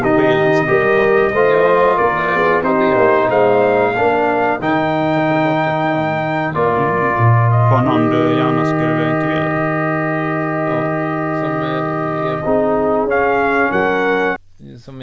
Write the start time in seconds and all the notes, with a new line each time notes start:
0.00 D#3 D#4 G4 D#5
0.66 G3 G4 A#4
1.31 A3 F4 C5
1.95 A#3 A#4 D5
2.32 B3 G#4
2.62 C4 D#4 G4 C5
2.96 A#3
3.29 G#3 C5 F5
3.92 A#3 D4 A#4
4.59 D#3 D#4 G5
6.54 A#3 F4 D5
7.17 A#2
7.51 D#5
7.83 D#3 G4
12.43 C4 D#4 G#4
13.03 C#4
13.10 F5
13.71 F#3 A#4 F#5